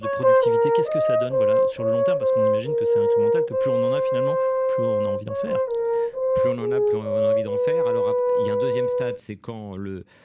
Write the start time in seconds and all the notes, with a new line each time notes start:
0.01 C#5
0.22 C5
0.42 A#4
0.85 D#5
1.30 C5
1.76 C#5
2.19 C5
2.64 A#4
3.50 C5
5.26 C#5
5.46 C5
5.67 A#4
6.13 C5
6.57 G#4
7.02 C#5
7.45 B4